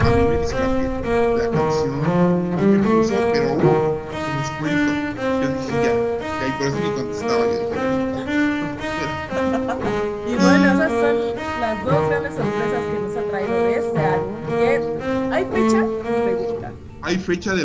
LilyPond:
\new Staff \with { instrumentName = "double bass" } { \time 4/4 \tempo 4 = 116 ais4 c'4 ais4 dis4 | f4 g8 a8 ais4 dis4 | dis'4 d'4 c'4 ais4 | dis'4 gis4 ais4 c'4 |
d'4 dis'4 c'4 gis4 | cis'4 ais4 dis'4 dis4 | gis2 ais4 dis4 | ais4 c'4 a4 ais4 | }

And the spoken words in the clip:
a mí me erizó la piel. La canción a mí me puso, pero uh, que les cuento. Yo dije ya, ya, y por eso ni contestaba. Yo dije ahorita. No, espera. Y bueno, esas son las dos grandes sorpresas que nos ha traído de este álbum. Que ¿Hay fecha? Pregunta. Hay fecha de